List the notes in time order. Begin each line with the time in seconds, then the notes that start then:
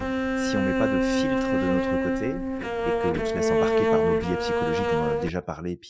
0.00 C4
2.62 A#3
3.17 A3
4.21 A#3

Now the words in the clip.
si on met pas de filtre de notre côté et qu'on se laisse embarquer par nos biais psychologiques, on en a déjà parlé, puis